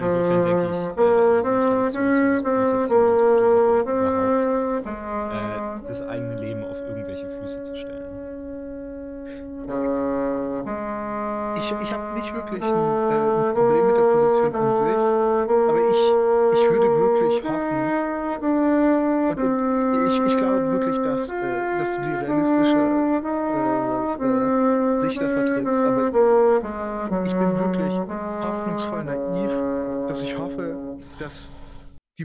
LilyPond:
\new Staff \with { instrumentName = "bassoon" } { \time 4/4 \tempo 4 = 62 f4 ais8 c'8 cis'8 c'8 ais4 | c'4 gis4 cis'2~ | cis'2 cis4 gis4~ | gis4 a4 ais4 a4 |
ais2 dis'4 d'4 | c'2 f'4 d'4 | dis'4 c'4 cis'8 c'8 ais8 gis8 | fis4 gis4 cis2 | }